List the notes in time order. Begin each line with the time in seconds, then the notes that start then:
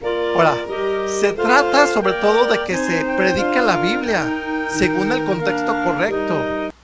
0.01 A#3 F4 A#4 D5
0.67 G3 G4 D#5
1.35 A3 F4 C5 F5
2.00 A#3 A#4 D5 G5
2.70 C4 D#4 C5 G#5
3.05 G5
3.35 D4 F4 F5
3.68 A#4
4.03 D#4 G5
4.71 D#3
5.37 A#3 D4 F5
6.06 G3 D#4 D#5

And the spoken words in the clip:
Ahora, se trata sobre todo de que se predique la Biblia según el contexto correcto,